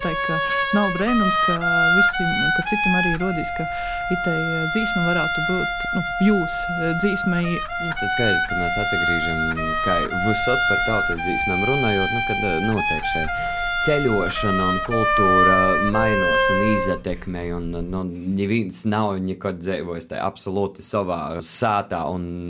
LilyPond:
\new Staff \with { instrumentName = "oboe" } { \time 4/4 \tempo 4 = 113 cis''2 dis''4 f''4 | fis''4 gis''4 f''2~ | f''1~ | f''2 dis''8 f''8 fis''4 |
f''2 dis''4 f''4~ | f''4 g''2. | gis''8 g''8 f''2 dis''4 | d''2 c''2 | }